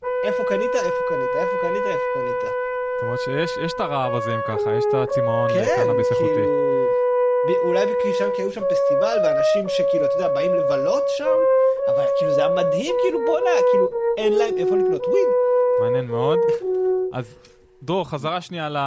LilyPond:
\new Staff \with { instrumentName = "horn" } { \time 4/4 \tempo 4 = 112 b'1~ | b'2.~ b'8 cis''8~ | cis''8 gis'4 cis''4 b'4.~ | b'1 |
cis''4 dis''4 cis''2~ | cis''4 c''4 cis''2 | b'8 ais'8 b'4 ais'8 gis'8 fis'4 | b'2 ais'4 fis'4 | }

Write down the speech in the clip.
איפה קנית? איפה קנית? איפה קנית? איפה קנית? זאת אומרת שיש יש את הרעב הזה אם ככה, יש את הצמאון כן, לקנאביס איכותי. כאילו... ב- אולי כי שם כי היו שם פסטיבל ואנשים שכאילו אתה יודע באים לבלות שם אבל כאילו זה היה מדהים כאילו בואנה כאילו אין להם איפה לקנות וויד. מעניין מאוד. אז דרור, חזרה שנייה